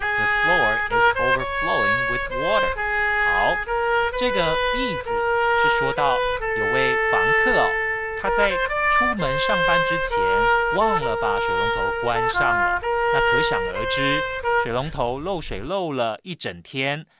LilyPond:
\new Staff \with { instrumentName = "oboe" } { \time 4/4 \tempo 4 = 131 gis'2 ais'8 c''8 cis''4~ | cis''4 c''4 gis'2 | ais'4 b'2 ais'4~ | ais'4 b'4 a'2~ |
a'2 ais'8 c''8 d''4 | c''2 ais'4. a'8 | ais'2~ ais'8 a'8 f'4 | ais'2 c''4. ais'8 | }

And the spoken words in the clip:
the floor is overflowing with water. 好，这个例子是说到有位房客哦，他在出门上班之前忘了把水龙头关上了，那可想而知，水龙头漏水漏了一整天。